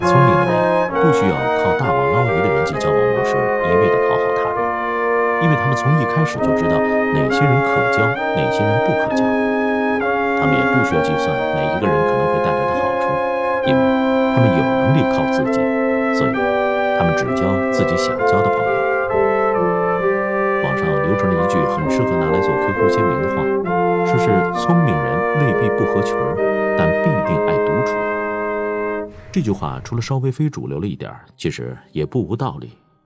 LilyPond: <<
  \new Staff \with { instrumentName = "trumpet" } { \time 4/4 \tempo 4 = 66 gis''4 fis''4 f''4 dis''4~ | dis''4 d''2 dis''4 | f''4 g''4 gis''4 f''4 | g''4 gis''2 g''4~ |
g''4 e''4 g''4 e''4 | f''4 e''8 d''2~ d''8 | c''2 f''4 d''4~ | d''4 dis''4 c''2 | }
  \new Staff \with { instrumentName = "horn" } { \time 4/4 cis''8 c''8 ais'4 gis'8 ais'8 c''4~ | c''4 ais'2 gis'4~ | gis'4 ais'4 gis'2 | cis''4 c''2.~ |
c''2 d''4 c''4~ | c''2. b'4 | g'4 f'8 g'8 a'4 ais'4~ | ais'2 gis'2 | }
  \new Staff \with { instrumentName = "trombone" } { \time 4/4 f'8 dis'8 cis'8 dis'8 f'8 g'8 gis'8 fis'8 | f'2. dis'4 | cis'4 dis'2 cis'4~ | cis'8 dis'8 f'2 e'4~ |
e'4 a'4 g'2 | f'8 g'8 a'4 g'4. f'8 | dis'8 d'8 c'4 f'2~ | f'4 dis'2. | }
  \new Staff \with { instrumentName = "tuba" } { \time 4/4 f4 ais4 cis'4 gis4 | a4 ais2 c'4 | cis'2 c'4 cis'8 c'8 | ais4 gis4 cis'4 c'4~ |
c'2 b4 c'8 b8 | a4 g8 f8 g2 | c'8 ais8 a8 g8 f4 ais4 | gis4 g4 gis2 | }
>>